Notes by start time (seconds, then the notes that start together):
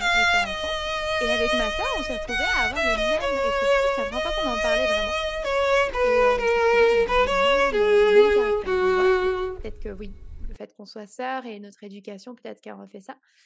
0.00 F5
0.45 D#5
2.27 F#5
2.76 E5
2.96 D#5
3.20 C#5
4.11 D#5
5.44 C#5
5.93 B4
6.38 A#4
7.07 B4
7.26 C#5
7.72 G#4
8.65 F#4